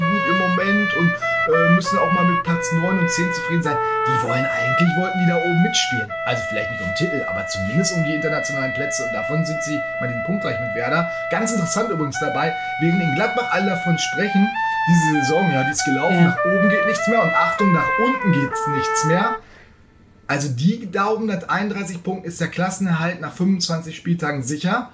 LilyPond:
\new Staff \with { instrumentName = "trumpet" } { \time 4/4 \tempo 4 = 99 cis''4 d''4 e''8 d''8 cis''4 | b'2 a'4 e''4 | fis''2 e''2~ | e''1~ |
e''1 | fis''2.~ fis''8 g''8 | a''4 g''4 fis''4 d''4 | e''4 c''4 b'8 a'4. | }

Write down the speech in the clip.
gut im Moment und äh, müssen auch mal mit Platz 9 und 10 zufrieden sein. Die wollen eigentlich, wollten die da oben mitspielen. Also vielleicht nicht um Titel, aber zumindest um die internationalen Plätze. Und davon sind sie, mal den Punkt gleich mit Werder. Ganz interessant übrigens dabei, während in Gladbach alle davon sprechen, diese Saison, ja, die ist gelaufen, ja. nach oben geht nichts mehr und Achtung, nach unten geht nichts mehr also die glauben, dass 31 Punkte ist der Klassenerhalt nach 25 Spieltagen sicher.